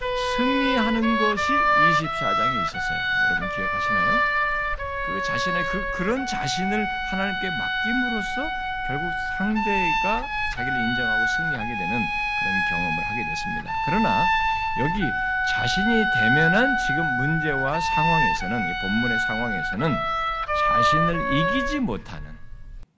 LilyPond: \new Staff \with { instrumentName = "oboe" } { \time 4/4 \tempo 4 = 88 b'4. cis''8 d''4 e''4 | fis''4 d''2 cis''4~ | cis''4 fis''2.~ | fis''2 a''4 gis''8 fis''8~ |
fis''4 gis''2. | a''2 fis''2~ | fis''2 a''4 fis''4~ | fis''4 e''4 d''4 cis''4 | }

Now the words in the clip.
승리하는 것이 24장에 있었어요. 여러분 기억하시나요? 그 자신의 그 그런 자신을 하나님께 맡김으로써 결국 상대가 자기를 인정하고 승리하게 되는 그런 경험을 하게 됐습니다. 그러나 여기 자신이 대면한 지금 문제와 상황에서는 이 본문의 상황에서는 자신을 이기지 못하는